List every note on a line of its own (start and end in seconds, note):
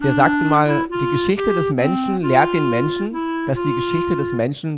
0.00 0.65 D4
0.65 0.87 E4
0.88 1.32 F4
1.34 1.74 G4
1.74 2.18 C4
2.20 3.09 F4
3.10 3.52 E4
3.52 4.40 F4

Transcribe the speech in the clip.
Der sagte mal, die Geschichte des Menschen lehrt den Menschen, dass die Geschichte des Menschen